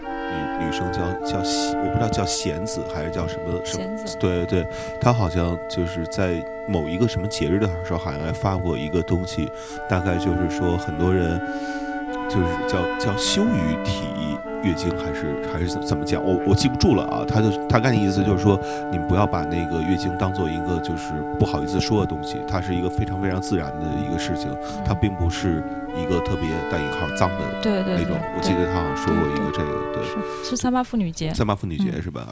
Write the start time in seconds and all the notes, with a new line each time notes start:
0.00 C#4 E4 A#4 G5
0.57 A4
1.18 D4 F5
2.36 A3 C#4 E5
9.68 D4 F#5
10.89 C#4
12.05 B3 B4
13.23 G3 E5
14.42 A3 C#4 A4
15.61 D3 D4 F#5
23.54 D4
25.32 C#4
25.87 B3 B4
26.49 A3
27.06 G3 E5
28.20 A3 A4
28.27 C#4
28.82 D5
29.39 D3 F#4